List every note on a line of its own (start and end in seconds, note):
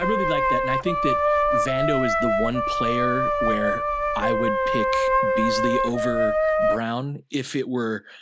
0.00 0.82 C5
0.85 1.66 D5
1.66 2.51 E5
2.54 4.20 D5
4.20 5.89 C5
5.92 6.76 D#5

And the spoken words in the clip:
I really like that, and I think that Vando is the one player where I would pick Beasley over Brown if it were